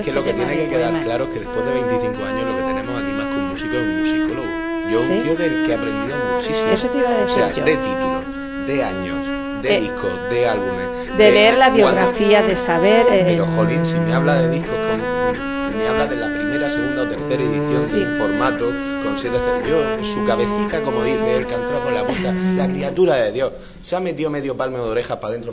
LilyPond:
\new Staff \with { instrumentName = "cello" } { \time 4/4 \tempo 4 = 84 e'2 b4 c'4 | cis'4 dis'4 e'4. dis'8 | cis'8 b8 a8 b4 c'4 cis'8~ | cis'4. b2 c'8~ |
c'8 b8 a8 b4 e4.~ | e8 a8 b8 cis'8 a8 d'4. | d4 d'4 cis'4 b8 a8 | gis4 a4 b4 fis4 | }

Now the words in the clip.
este lo que tiene que quedar poemas. claro es que después de 25 años lo que tenemos aquí más que un músico es un musicólogo. Yo ¿Sí? un tío del que he aprendido muchísimo. Eso te iba a decir o sea, yo. de títulos, de años, de Eh, discos, de álbumes. de leer la cuando- biografía, de saber... eh, Pero Jolín, si me habla de discos con me habla de la primera, segunda o tercera edición Sí. de un formato con siete yo su cabecita como dice él que ha entrado por la puerta la criatura de Dios se ha metido medio palmo de orejas para adentro